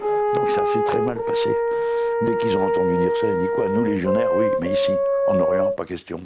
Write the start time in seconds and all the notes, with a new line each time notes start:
0.00 G#4
1.15 A#4
4.04 C5
4.62 C#5